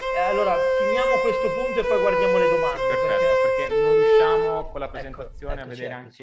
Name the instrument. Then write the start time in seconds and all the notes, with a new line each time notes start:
violin
0.00 C5
1.82 B4
2.77 C5
3.69 A4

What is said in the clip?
Allora, finiamo questo punto e poi guardiamo le domande. Perfetto, perché, perché non riusciamo con la ecco, presentazione ecco, ecco, a vedere certo.